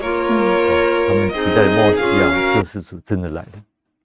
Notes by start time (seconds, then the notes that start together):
0.00 A#3 F4 A#4 C#5
1.29 C4 D#4 G#4 D#5
1.96 C#4 F4 F5
2.30 F#4 A#4